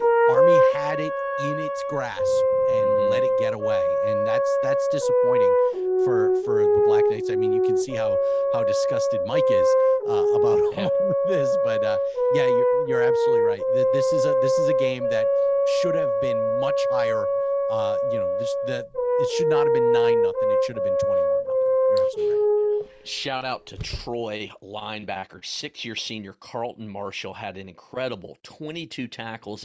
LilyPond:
\new Staff \with { instrumentName = "horn" } { \time 4/4 \tempo 4 = 84 ais'8 c''8 cis''2 c''4~ | c''4 cis''2 b'4 | fis'4 gis'4 fis'4 cis''4~ | cis''4 c''4 gis'4 cis''4~ |
cis''4 b'4 ais'4 c''4~ | c''4 cis''2.~ | cis''2~ cis''8 b'8 ais'4~ | ais'8 c''8 cis''4 c''4 gis'4 | }